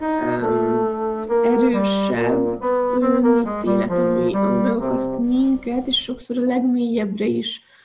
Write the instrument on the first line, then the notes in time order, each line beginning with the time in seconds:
bassoon
0.00 D#4
0.40 A3
1.28 A#3
1.72 G3
2.14 A#2
2.60 B3
3.00 C4
3.22 A#3
3.44 G#3
3.65 G3
3.88 F3
4.32 G3
4.79 C3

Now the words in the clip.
um, olyan önítélet, ami, ami megakaszt minket, és sokszor a legmélyebbre is